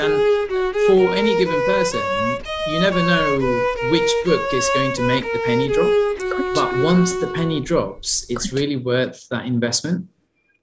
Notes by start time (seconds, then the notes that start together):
0.00 G#4
0.49 F#4
0.73 G#4
0.98 A#4
1.45 B4
1.91 C#5
2.45 D#5
2.90 C#5
3.40 B4
3.76 A#4
4.25 C#5
4.97 B4
5.23 A#4
5.67 G#4
6.18 F#4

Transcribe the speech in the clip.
And for any given person, you never know which book is going to make the penny drop. Great. But once the penny drops, it's Great. really worth that investment.